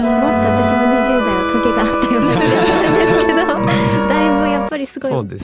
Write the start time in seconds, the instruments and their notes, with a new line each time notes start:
0.00 bassoon G#3, clarinet B3, oboe B4, flute E5
1.19 clarinet E4, flute D5
2.34 bassoon A3, oboe A4, flute C#5
3.52 bassoon G3, oboe A#4
4.12 clarinet A#3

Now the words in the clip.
もっと私も20代はトゲがあったような気がするんですけど だいぶやっぱりすごい